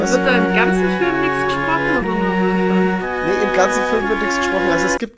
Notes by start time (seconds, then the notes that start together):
0.00 F#3 C#4 A#4 F#5
0.50 F#4
0.75 B4 G#5
0.98 C#3 C#5
1.52 F4
1.74 B4
2.00 F#3 F#4 A#4 A#5
3.01 B3 D#5 G#5
4.00 C#4 F4 C#5
4.52 B4